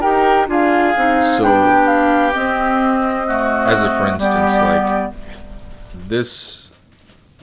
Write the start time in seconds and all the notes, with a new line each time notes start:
0.00 D#4 G4 A#4 G5
0.47 D4 F4 G#4 F5
0.96 C4 D#4
1.40 B3 D4 G4 G5
1.86 F5
2.33 C4 D#5
3.27 A3 F#4
4.17 G3 B3 G4 D5